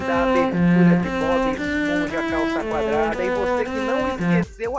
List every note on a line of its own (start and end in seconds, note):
0.00 0.52 C4
0.52 1.03 F3
1.03 1.55 C4
1.57 2.09 D4
2.09 2.60 E4
2.60 3.12 A3
3.13 3.65 B3
3.66 4.18 C4
4.19 4.43 F3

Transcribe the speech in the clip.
da abertura de Bob Esponja Calça Quadrada e você que não esqueceu